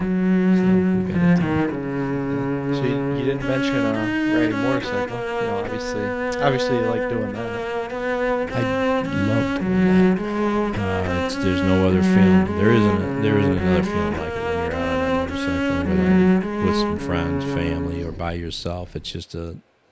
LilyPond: \new Staff \with { instrumentName = "cello" } { \time 4/4 \tempo 4 = 106 fis2 f8 dis8 cis4~ | cis2 cis'4 dis'4 | cis'8 b8 ais4 b2~ | b4 ais4 b4 c'4 |
cis'4 fis4 gis4 ais8 c'8 | cis'4 fis4 gis4 cis4 | fis8 gis8 ais4 c'4 cis'4 | fis4 gis4 cis2 | }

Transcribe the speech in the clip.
So we got it done. Yeah. So you, you didn't mention uh riding motorcycle. You know, obviously, obviously you like doing that. I love doing that. Uh, it's there's no other feeling. There isn't a, there isn't another feeling like it when you're out on that motorcycle, whether Right. you're with some friends, family, or by yourself. It's just a